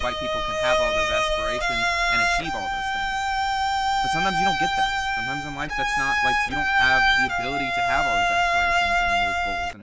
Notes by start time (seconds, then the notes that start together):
0.00 D#5
1.60 F5
2.44 G5
5.69 G#5
6.50 G5
7.29 F5